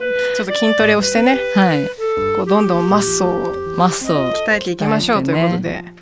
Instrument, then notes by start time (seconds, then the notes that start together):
clarinet
0.00 B4
0.48 D5
0.99 B4
1.97 A4
2.44 G4
4.03 D#5